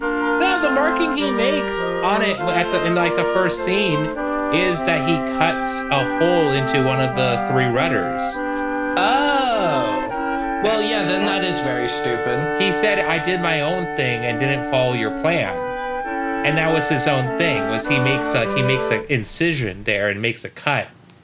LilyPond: <<
  \new Staff \with { instrumentName = "flute" } { \time 4/4 \tempo 4 = 101 ais'4 c''4 d''4 dis''4 | f''8 dis''8 d''4 c''4 d''4 | e''4 g''2 e''4 | f''4 e''8 f''8 g''2 |
a''4 g''4 fis''2~ | fis''1~ | fis''2 g''2 | fis''4 e''4 d''2 | }
  \new Staff \with { instrumentName = "oboe" } { \time 4/4 f'2 ais'2 | c''4 ais'4 c''4 g'4~ | g'1~ | g'1 |
c''4 ais'8 a'2~ a'8~ | a'1~ | a'2 b'4 a'4~ | a'4. g'8 fis'4 b'4 | }
  \new Staff \with { instrumentName = "clarinet" } { \time 4/4 d'4 c'4 g'2 | f'2~ f'8 dis'8 d'4 | c'2 d'4 c'4 | b4 c'4 d'2 |
dis'4 e'4 d'2~ | d'1~ | d'2. e'4 | d'4 cis'4 d'4 g'4 | }
  \new Staff \with { instrumentName = "bassoon" } { \time 4/4 ais4 a4 g4 f8 g8 | a4 ais4 a4 b4 | c'2 b4 a4 | g4 c'4 b2 |
c'4 cis'4 d'2 | d1 | d'4 cis'4 b4 cis'4 | d'4 a4 b8 a8 g8 a8 | }
>>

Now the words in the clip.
No, the marking he makes on it at the in like the first scene is that he cuts a hole into one of the three rudders. Oh. Well, That's yeah, then that is very stupid. He said I did my own thing and didn't follow your plan. And that was his own thing. Was he makes a he makes an incision there and makes a cut.